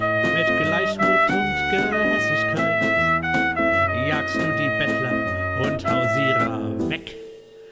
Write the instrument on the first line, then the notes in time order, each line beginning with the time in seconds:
trumpet
0.00 D#5
0.98 E5
1.28 F#5
1.91 D#5
2.57 E5
3.22 F#5
3.55 E5
3.87 D#5
5.84 E5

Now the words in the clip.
mit Gleichmut und Gehässigkeit. Jagst du die Bettler und Hausierer weg.